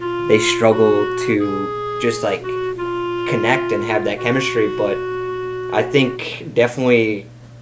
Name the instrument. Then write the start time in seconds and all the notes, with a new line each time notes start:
clarinet
0.00 F4
0.68 F#4
1.37 G#4
2.40 F#4
2.75 F4
4.14 F#4